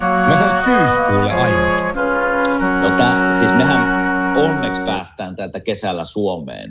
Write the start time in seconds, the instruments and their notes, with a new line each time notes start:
0.00 bassoon F#3, clarinet A#3, oboe F#4, flute C#5
0.60 bassoon B3, clarinet B3, flute D#5
0.95 clarinet A#3
1.12 clarinet B3
1.28 bassoon F3, clarinet G#3, oboe G#4, flute C#5
1.94 bassoon C#3, clarinet C#4, oboe F4, flute B4
2.58 bassoon F#3, oboe F#4, flute A#4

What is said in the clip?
mä sanon, että syyskuulle ainakin. No tää, siis mehän onneksi päästään täältä kesällä Suomeen.